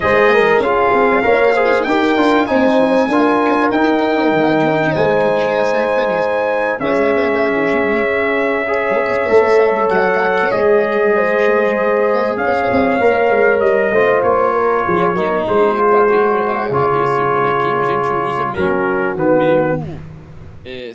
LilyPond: <<
  \new Staff \with { instrumentName = "trumpet" } { \time 4/4 \tempo 4 = 97 dis''4 f''2 g''4 | gis''2 g''2 | gis''2. e''4~ | e''1 |
fis''4 dis''2. | f''2 dis''4 cis''4~ | cis''4 c''2 cis''4~ | cis''2 ais'4 b'4 | }
  \new Staff \with { instrumentName = "horn" } { \time 4/4 c''8 ais'8 gis'4 cis''8 c''8 ais'4 | c''4 ais'2. | c''2. gis'4~ | gis'2 cis''2~ |
cis''2 c''2 | cis''2~ cis''8 c''4 ais'8 | gis'8 ais'8 gis'2.~ | gis'2 fis'2 | }
  \new Staff \with { instrumentName = "trombone" } { \time 4/4 gis'4 f'4 ais'8 gis'8 g'8 f'8 | dis'4 f'4 dis'2~ | dis'2. cis'4~ | cis'2 gis'4 a'4~ |
a'4 gis'2.~ | gis'4 ais'4. f'4.~ | f'8 dis'4 f'8 fis'4 f'4~ | f'2 cis'4 b4 | }
  \new Staff \with { instrumentName = "tuba" } { \time 4/4 gis4 cis'8 c'8 ais4 dis'8 d'8 | c'4 d'4 dis'4 dis4 | gis2. cis'4~ | cis'2. a4 |
fis4 gis2. | cis'8 c'8 ais8 gis8 g8 a8 ais4 | f8 fis8 gis2 cis4~ | cis2 fis4 dis4 | }
>>